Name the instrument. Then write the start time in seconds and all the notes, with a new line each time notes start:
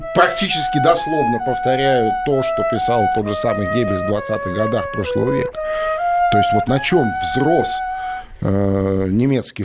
flute
0.00 E5
0.47 F#5
0.94 G#5
1.38 F#5
2.30 E5
2.74 F#5
3.22 D#5
4.14 C#5
5.04 B4
5.53 D#5
5.97 F5
6.66 F#5
6.76 G#5
6.89 F#5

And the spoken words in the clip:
практически дословно повторяют то, что писал тот же самый Геббельс в 20-х годах прошлого века. То есть вот на чем взрос немецкий